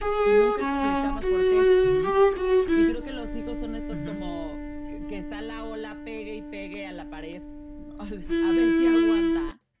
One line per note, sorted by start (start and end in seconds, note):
0.01 0.59 G#4
0.59 1.19 C#4
1.22 2.03 F#4
2.03 2.33 G4
2.36 2.66 F#4
2.68 2.96 E4
2.96 8.29 D4
8.29 9.48 E4